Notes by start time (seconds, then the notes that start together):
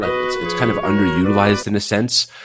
0.00 B3 F#4 B4 D#5
0.40 F3 G#4 C#5
0.81 F#3 F#4 A#4
1.22 B3 B4 D5